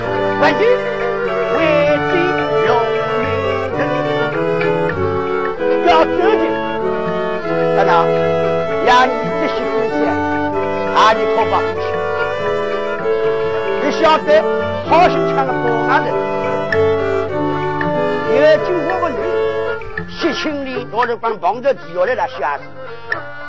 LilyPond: <<
  \new Staff \with { instrumentName = "clarinet" } { \time 4/4 \tempo 4 = 97 d''2 e''4 fis''4 | e''2 d''4 b'4 | a'4 b'4 cis''4 dis''4 | e''1 |
fis''4 e''2 d''4~ | d''4 cis''2 d''4 | e''4 fis''4 e''2 | d''2. cis''4 | }
  \new Staff \with { instrumentName = "violin" } { \time 4/4 b'2 cis''4 d''4~ | d''4 cis''4 b'8 a'8 gis'4 | fis'4 e'2 fis'4 | gis'2 a'2~ |
a'4 b'4 a'4 b'4~ | b'4 a'2. | g'4 fis'4 b'4 a'8 g'8 | fis'4 gis'8 a'8 b'4 a'4 | }
  \new Staff \with { instrumentName = "trombone" } { \time 4/4 d'4 g'2 a'4~ | a'4. g'8 fis'4 e'8 d'8 | cis'4 b4 a2 | b2 cis'8 d'8 e'8 cis'8 |
d'2 cis'4 fis'4 | e'2. a4 | cis'4 d'2 cis'4 | d'2 e'2 | }
  \new Staff \with { instrumentName = "tuba" } { \time 4/4 g2 fis8 e8 d4 | a2 d4 e4 | fis4 gis4 a4 fis4 | e2 a8 b8 cis'8 a8 |
d'4 g4 a2 | gis4 a4 g4 fis4 | e4 d4 g4 a4 | d4 b8 a8 gis4 a4 | }
>>